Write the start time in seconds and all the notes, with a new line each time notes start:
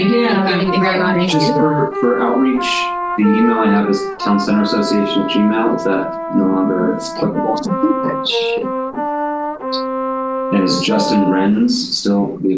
0.00 G4
0.66 F4
0.95 E4
1.31 D4
1.91 G4
2.56 F4
3.21 A4
3.84 G4
4.19 F4
4.48 E4
7.33 D4
7.67 C4
8.29 A#3
8.61 C4
8.95 D4
9.61 C4
10.87 D4